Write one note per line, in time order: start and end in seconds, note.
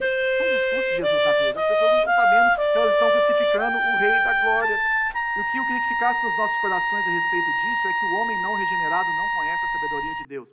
0.00 1.02 C5
1.02 1.53 D5
1.55 2.05 D#5
2.05 2.57 F5
2.57 3.59 D5
3.59 4.61 G5
4.61 5.12 A5
5.13 10.25 A#5